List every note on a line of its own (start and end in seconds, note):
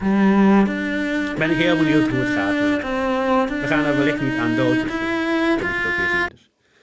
0.01 0.66 G3
0.66 1.36 D4
1.40 2.09 D#4
2.11 2.81 D4
2.82 3.48 C4
3.48 4.17 D4
4.17 4.87 D#4
4.88 5.58 E4
5.62 6.29 F4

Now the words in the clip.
Dus ben ik heel benieuwd hoe het gaat. Maar we gaan er wellicht niet aan dood. Dus uh, zo moet je het ook weer zien. Dus